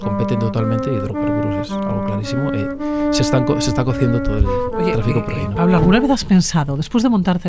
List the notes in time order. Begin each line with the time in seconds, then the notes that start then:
0.00 G3
0.55 C4
1.12 D4
1.68 G3
2.21 C#4
2.77 D4
3.86 C#4
4.43 B3
4.70 A3
4.99 G#3
5.53 A3